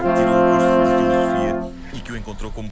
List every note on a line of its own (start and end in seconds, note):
0.00 1.70 F3
0.00 1.69 A3
0.00 1.68 C4
0.00 1.67 F4